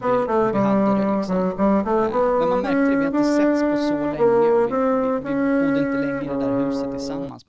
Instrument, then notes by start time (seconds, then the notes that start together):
bassoon
0.01 B3
0.27 A3
0.52 G3
1.27 F#3
1.57 G3
1.84 A3
2.10 B3
2.62 C#4
3.11 D4
4.17 A#3
4.69 C4
5.23 C#4
6.25 C#3